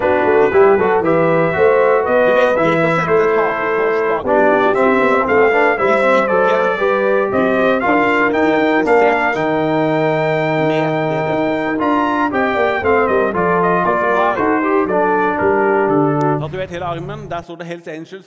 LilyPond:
<<
  \new Staff \with { instrumentName = "trumpet" } { \time 4/4 \tempo 4 = 117 b'2 e''2 | dis''4 e''4 c''2~ | c''16 d''4 e''4 f''4 e''8.~ | e''16 d''2 dis''4 f''8.~ |
f''16 g''4 f''4 g''4.~ g''16~ | g''2. ais''4 | g''4 f''8 dis''8 d''8 dis''8 d''4 | c''4 d''4 ais'4 a'4 | }
  \new Staff \with { instrumentName = "horn" } { \time 4/4 fis'4 g'8 a'8 b'4 c''4 | b'2 a'2~ | a'16 g'2 a'8 b'8 c''8.~ | c''4~ c''16 b'4 c''4 ais'8.~ |
ais'1~ | ais'1 | dis''8 d''8 c''8 ais'8 a'4 ais'4 | a'8 g'8 a'4 g'4. fis'8 | }
  \new Staff \with { instrumentName = "trombone" } { \time 4/4 d'4 e'8 fis'8 g'4 fis'4~ | fis'4 e'2.~ | e'16 d'4 c'4. d'8 e'8 c'16~ | c'16 a'4 g'2 f'8.~ |
f'16 dis'4 d'4 dis'4.~ dis'16~ | dis'2. f'4 | g'4 c'4 f'2 | fis'8 g'8 d'2. | }
  \new Staff \with { instrumentName = "tuba" } { \time 4/4 b8 a8 g8 fis8 e4 a4 | b4 e4 a2~ | a16 b4 c'8 b8 a4 g8.~ | g16 fis4 g4 c'4 d'8.~ |
d'16 dis'4 ais4 dis4.~ dis16~ | dis2 dis'4 d'4 | c'8 ais8 a8 g8 f4 ais4 | dis'4 fis4 g4 d4 | }
>>